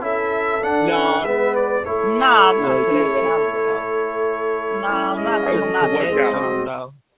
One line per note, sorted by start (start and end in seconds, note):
0.00 0.61 C#4
0.00 0.61 E4
0.00 1.22 A4
0.00 0.63 E5
0.61 0.92 D4
0.61 1.22 D4
0.61 1.24 F#5
0.93 1.23 C#4
1.22 1.82 G#3
1.22 1.85 B3
1.22 1.83 B4
1.22 1.54 E5
1.55 1.84 D5
1.83 5.18 A3
1.83 4.88 E4
1.83 4.86 A4
1.83 5.16 C#5
4.86 6.09 C#4
4.86 5.47 E4
5.16 5.48 G#3
5.16 6.67 D#5
5.47 6.08 F#3
5.47 6.07 A4
6.07 6.67 G#3
6.07 6.67 C4
6.07 6.38 G#4
6.39 6.67 F#4